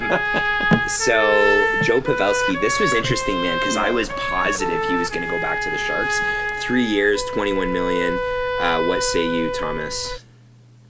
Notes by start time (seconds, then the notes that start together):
0.00 G#4
0.99 A4
2.04 B4
2.53 C#5
3.03 C5
4.08 C#5
4.58 A4
5.09 G#4
7.13 B4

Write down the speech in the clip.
Um, so Joe Pavelski, this was interesting, man, because I was positive he was going to go back to the Sharks. Three years, twenty-one million. Uh, what say you, Thomas?